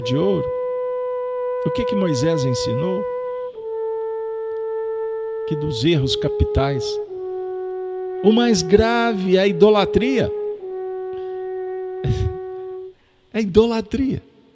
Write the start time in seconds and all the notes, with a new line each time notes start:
0.00 B4
3.53 A4
5.93 G#4
7.07 F#4
9.44 G#4
10.58 F#4